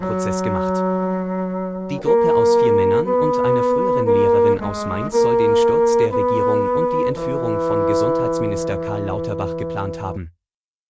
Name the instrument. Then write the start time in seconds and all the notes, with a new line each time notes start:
bassoon
0.00 F#3
2.04 A#3
3.04 B3
4.04 A#3
4.59 G#3
5.11 A#3
6.09 B3
7.14 E3